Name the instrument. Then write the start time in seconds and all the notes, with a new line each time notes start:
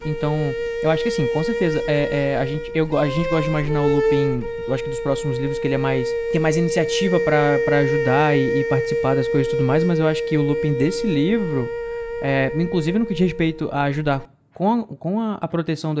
viola
0.01 A#4
2.91 C5
3.67 A4
4.41 A#4